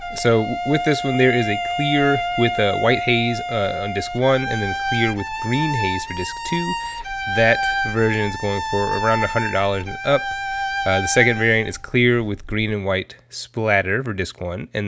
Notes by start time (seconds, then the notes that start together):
0.00 F5
4.21 G5
5.17 A5
6.07 A#5
7.04 G5
7.96 A5
9.85 G5